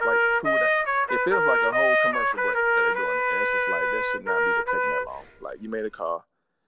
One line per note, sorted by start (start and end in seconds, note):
0.00 0.43 A#4
0.44 0.85 D#5
0.85 1.06 C#5
1.09 1.30 B4
1.30 1.72 A#4
1.72 2.12 D#5
2.12 2.34 C#5
2.36 2.54 B4
2.54 2.95 A#4
2.95 4.23 B4
4.26 4.66 A#4
4.66 5.09 B4